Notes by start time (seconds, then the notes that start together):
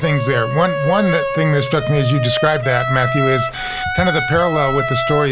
0.00 C#5
1.78 D#5
2.62 E5
3.53 F#5
4.38 E5